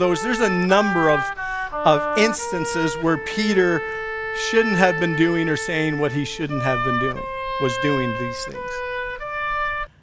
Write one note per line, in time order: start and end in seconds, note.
0.00 0.68 A4
0.68 1.35 G4
1.35 1.69 F#4
1.70 2.37 D4
2.37 3.05 A#4
3.05 6.46 A4
6.49 7.15 D5
7.15 8.51 C5
8.53 9.19 B4
9.19 9.87 D5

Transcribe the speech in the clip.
those. There's a number of, of instances where Peter shouldn't have been doing or saying what he shouldn't have been doing, was doing these things.